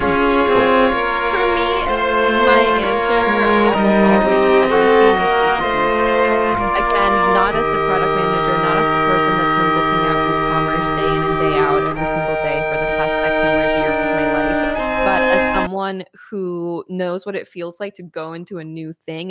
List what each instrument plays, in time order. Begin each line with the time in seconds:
0.00 cello C#4, trombone F4, violin G#4, oboe C#5
0.47 cello C4
0.92 cello A#3, violin A#4
1.87 cello A3, oboe C5, violin C5
2.80 cello A#3, violin A#4, oboe C#5
3.26 cello G#3
3.72 cello G3, trombone D#4, oboe D#5
4.22 cello C4, violin G4
4.69 trombone F#4, violin A4
5.18 cello A#3, violin A#4
5.59 cello A3, trombone F4, violin C5
6.57 cello A#3, violin A#4, oboe D5
7.49 cello D#3, trombone G4, oboe D#5
10.97 violin G4
11.94 trombone D#4, violin A#4, oboe G5
12.88 cello D#4
13.85 cello D4
14.74 cello C4, violin C5, oboe G#5